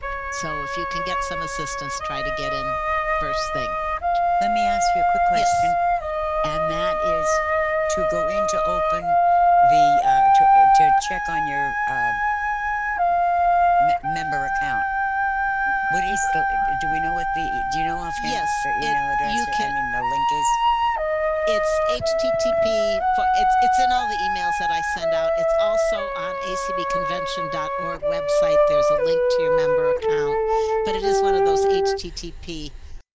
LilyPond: \new Staff \with { instrumentName = "flute" } { \time 4/4 \tempo 4 = 60 cis''2 dis''2 | f''2 dis''2~ | dis''4 f''4 g''4 gis''4~ | gis''4 f''4 g''2~ |
g''2 gis''2 | ais''4 dis''4 e''4 fis''4 | gis''4 e''4 cis''2 | d''4 b'4 a'4 g'4 | }